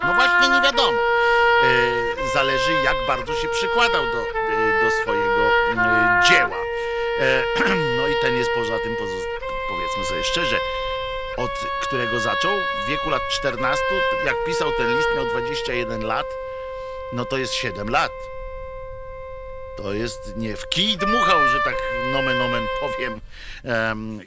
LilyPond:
\new Staff \with { instrumentName = "oboe" } { \time 4/4 \tempo 4 = 83 f'4 ais'2 c''4~ | c''8 ais'4. a'4 ais'4 | f'4 ais'2.~ | ais'4 c''2~ c''8. cis''16~ |
cis''2~ cis''8. c''4 ais'16~ | ais'4.~ ais'16 c''2~ c''16~ | c''1~ | c''4 d''4 c''2 | }